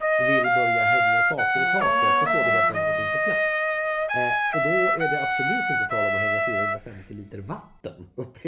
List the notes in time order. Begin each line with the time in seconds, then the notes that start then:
0.00 D#5
0.44 F5
1.37 F#5
1.80 C#5
2.25 E5
2.73 D#5
4.08 G#5
4.52 E5
4.99 F#5
5.89 E5